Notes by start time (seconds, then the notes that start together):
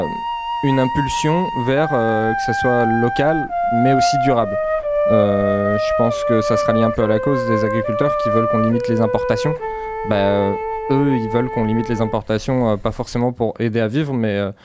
0.00 A#5
1.75 G5
3.48 F5
4.37 D#5
4.82 D5
5.23 D#5
6.09 D5
6.98 C5
7.83 D5
8.71 B4
9.59 A4